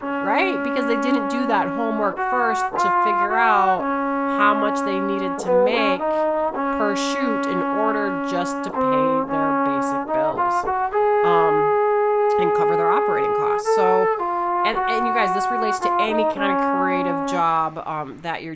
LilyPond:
\new Staff \with { instrumentName = "trombone" } { \time 4/4 \tempo 4 = 110 cis'1 | fis'4 f'4 fis'4 cis'4~ | cis'2 b8 cis'8 dis'4 | cis'1 |
c'4 cis'4. dis'8 f'8 fis'8 | gis'1~ | gis'4 a'4 f'4 fis'4~ | fis'4 f'8 dis'8 cis'2 | }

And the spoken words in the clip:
right? Because they didn't do that homework first to figure out how much they needed to make per shoot in order just to pay their basic bills um, and cover their operating costs. So, and, and you guys, this relates to any kind of creative job um, that you're